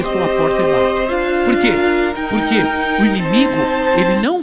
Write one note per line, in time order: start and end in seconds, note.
0.00 1.09 C4
0.00 1.07 G4
0.00 1.58 C5
0.00 1.09 D#5
1.08 2.14 D4
1.08 2.13 F4
1.08 2.14 F5
1.61 3.19 A#4
2.13 4.24 D#4
2.13 3.18 D#4
2.13 3.19 G5
3.18 4.23 C4
3.18 4.24 C5
3.18 4.24 A5